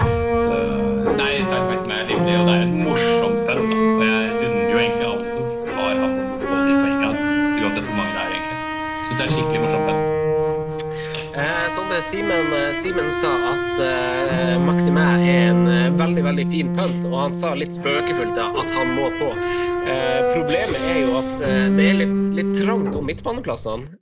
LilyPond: \new Staff \with { instrumentName = "double bass" } { \time 4/4 \tempo 4 = 84 ais4. gis8 fis4 f4 | ais4 a4 ais2 | c'4 cis'4 d'4 dis'4~ | dis'4 dis2. |
dis'4 e'4 f'2 | f1~ | f4 f'4 e'4 f'4 | b4 c'4 g2 | }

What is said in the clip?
så nei, Sankt Maxime er livlig, og det er jo et morsomt punt. da, og Jeg unner jo egentlig alle som har han om å få de poengene, uansett hvor mange det er. egentlig. Syns det er skikkelig morsomt pent. Eh, Sondre, Simen, eh, Simen sa at eh, Maximæ er en eh, veldig veldig fin pønt, og han sa litt spøkefullt da, at han må på. Eh, problemet er jo at eh, det er litt, litt trangt om midtbaneplassene.